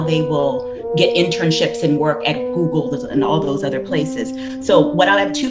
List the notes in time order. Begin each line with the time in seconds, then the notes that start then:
0.01 B3
0.78 A#3
2.33 B3
3.12 G3
3.87 C4
4.69 D4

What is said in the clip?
they will get internships and work at Google and all those other places. So what I have two